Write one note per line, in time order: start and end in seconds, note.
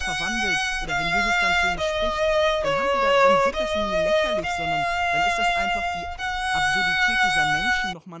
0.00 0.86 F#5
0.88 1.76 F5
1.77 2.64 D#5
2.64 3.52 C#5
3.53 4.41 D#5
4.43 6.17 F5
6.17 7.93 F#5